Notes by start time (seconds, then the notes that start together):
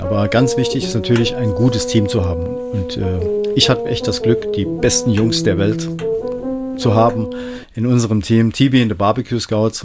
0.02 C#4
0.35 A#3
0.80 F#3
1.19 B3
3.01 A#3
3.18 G#3
3.61 A#3
4.00 B3
4.20 A3
4.40 G#3
4.62 E3
4.77 B3
5.19 E3
5.99 A3
6.21 B3
6.41 C4
6.80 B3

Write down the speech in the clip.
Aber ganz wichtig ist natürlich, ein gutes Team zu haben. Und äh, ich hatte echt das Glück, die besten Jungs der Welt zu haben in unserem Team, TB in the Barbecue Scouts.